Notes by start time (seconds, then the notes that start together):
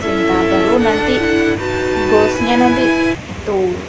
0.00 C#4 E4 A4 E5
0.77 D4 F#5
1.19 E4
1.57 D#4 F#4 B4 A5
2.35 E4 G#5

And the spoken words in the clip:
cinta baru nanti goalsnya nanti itu.